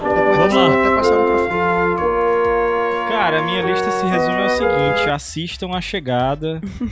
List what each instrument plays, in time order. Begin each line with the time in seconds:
0.00 tuba B3, trombone D4, horn G4, trumpet D5
0.50 tuba C4, trombone C4, trumpet E5
1.00 tuba A3, horn F4, trumpet F5
1.49 tuba F3, trombone F4, horn A4
1.96 tuba A#3, horn A#4, trumpet C#5
3.61 tuba F#3, trombone F#4
4.10 tuba B3, horn B4, trumpet D#5
4.58 tuba A#3, trombone G#4, trumpet F5
4.86 tuba G#3